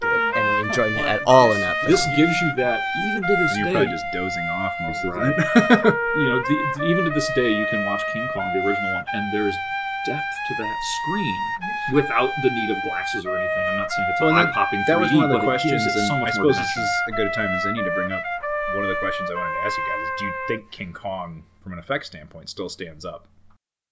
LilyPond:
\new Staff \with { instrumentName = "trumpet" } { \time 4/4 \tempo 4 = 93 ais'8 c''8 d''4 dis''4 f''4 | g''4 f''8 g''16 gis''16 f''2 | dis''4 ais'4 c''8 d''8 dis''4~ | dis''4 f''4 g''2 |
gis''8 ais''4. gis''8 g''4.~ | g''8 dis''4 f''4 g''4 f''8~ | f''4. g''8 f''8 e''4 d''8 | e''16 f''16 d''4. c''2 | }